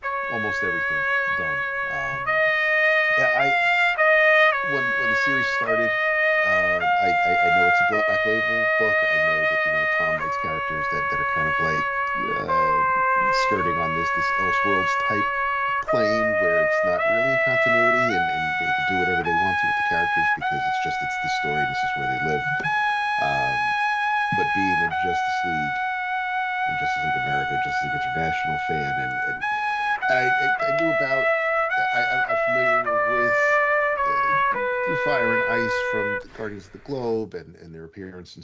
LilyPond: \new Staff \with { instrumentName = "trumpet" } { \time 4/4 \tempo 4 = 53 cis''2 dis''4 f''8 dis''8 | cis''4 dis''4 f''4 dis''4~ | dis''4 cis''2 c''4 | cis''2 dis''4 e''4 |
fis''4 gis''4 fis''2 | gis''2 fis''2~ | fis''2 gis''8 fis''8 e''4 | fis''8 e''8 d''4 cis''8 b'4. | }